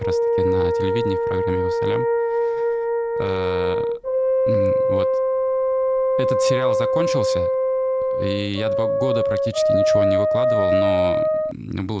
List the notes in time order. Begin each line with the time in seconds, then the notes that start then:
0.00 A#4
4.04 C5
8.54 C#5
9.52 D#5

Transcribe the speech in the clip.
раз-таки на телевидении в программе «Вассалям». Э, вот этот сериал закончился, И я два года практически ничего не выкладывал, но был